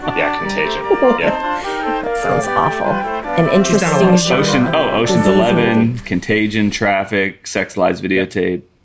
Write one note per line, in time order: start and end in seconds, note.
0.00 0.40 D4
0.00 0.41 F#4
0.00 0.63 D5
0.00 0.43 A5
0.41 0.59 G3
0.41 1.01 G4
0.41 1.22 A#5
0.59 0.78 A3
0.59 0.83 C5
0.78 1.18 A#3
0.78 1.21 D5
1.02 1.23 F4
1.21 1.41 C4
1.21 1.43 D#4
1.21 1.61 C5
1.21 1.62 A5
1.41 1.61 D4
1.41 1.62 F4
1.62 2.04 D#4
1.62 1.81 G4
1.62 1.84 A#4
1.62 2.03 G5
1.81 2.02 A4
1.81 2.04 C5
2.02 2.43 A#3
2.02 2.22 A#4
2.02 2.84 D5
2.02 2.41 F5
2.22 2.42 G#4
2.41 2.64 B3
2.41 2.83 G4
2.41 3.22 G5
2.65 2.84 A3
2.83 3.03 G3
2.83 3.04 F4
2.83 3.04 B4
3.03 3.23 A3
3.03 3.22 E4
3.03 3.23 C5
3.22 3.44 B3
3.22 3.42 D4
3.22 3.63 D5
3.22 3.43 F5
3.43 3.83 C4
3.43 3.54 E4
3.43 3.83 E5
3.54 3.62 F4
3.62 3.82 G4
3.62 4.24 C5
3.83 4.23 F3
3.83 4.02 A4
3.83 4.64 D5
4.02 4.22 D4
4.25 4.64 G3
4.25 4.45 G4
4.25 4.62 B4
4.46 4.61 F4
4.61 5.04 C3
4.61 5.01 E4
4.61 5.02 G4
4.61 5.01 C5
5.01 5.44 F#3
5.01 5.86 D4
5.01 5.44 A4
5.01 5.42 D5
5.44 5.84 G3
5.44 5.85 G4
5.44 5.86 B4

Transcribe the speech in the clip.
Yeah, Contagion. Yep. That sounds So- awful. An done a lot interesting of genre. Ocean. Oh, Ocean's Disease Eleven, movie. Contagion, Traffic, Sex Lies Videotape,